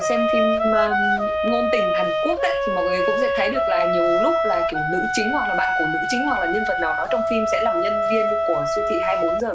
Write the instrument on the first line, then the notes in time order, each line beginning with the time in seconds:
clarinet
0.00 D#5
0.58 E5
0.88 F#5
1.18 D#5
2.36 C#5
3.53 E5
4.72 F#5
7.06 E5